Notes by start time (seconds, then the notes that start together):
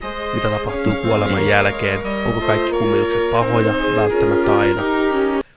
0.01 G#3 G#4 C5 D#5
0.67 C#4 C#5 F5
1.02 C4
1.35 A#3 A#4
1.69 G#3
2.03 G3 D#5
2.37 A3 F4 C5
2.68 A#3 A#4 C#5
3.40 C4 D#4 C5
3.78 G#4
4.09 C#4 F4 A#4
4.43 G4
4.60 F4
4.74 D#4 G4
5.11 C#4